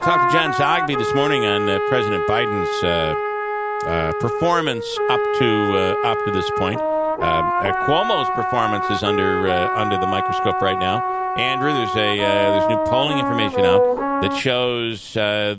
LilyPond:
\new Staff \with { instrumentName = "trombone" } { \time 4/4 \tempo 4 = 133 f'4 fis'4 gis'2~ | gis'1~ | gis'2 ais'4 gis'4~ | gis'2. dis'4 |
f'4 fis'2. | gis'4 fis'2.~ | fis'2. dis'4~ | dis'4 cis'4 b4 cis'4 | }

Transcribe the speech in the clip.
talk to John Zogby this morning on uh, President Biden's uh, uh, performance up to uh, up to this point. Um, Cuomo's performance is under under the microscope right now. Andrew, there's a there's new polling information out that shows uh,